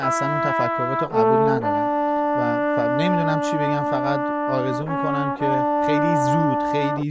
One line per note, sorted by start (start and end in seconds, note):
0.01 1.10 E4
1.11 1.61 A3
1.61 4.86 D4
4.87 5.38 C#4
5.38 7.00 D4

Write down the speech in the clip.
اصلا اون تفکرات رو قبول ندارن. و نمی‌دونم چی بگم فقط آرزو می‌کنم که خیلی زود خیلی